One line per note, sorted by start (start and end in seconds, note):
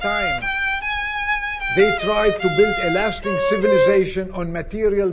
0.00 0.40 F5
0.41 0.81 G5
0.81 1.60 G#5
1.60 1.79 G5
1.79 1.98 F5
1.98 2.38 D#5
2.39 3.20 F5
3.23 3.61 C#5
3.61 4.01 C5